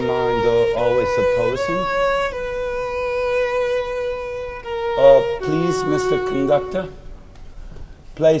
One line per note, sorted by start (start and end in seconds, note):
0.00 0.77 A#4
0.78 1.55 B4
1.55 2.31 C#5
2.31 4.62 B4
4.63 5.39 A#4
5.39 6.93 F#4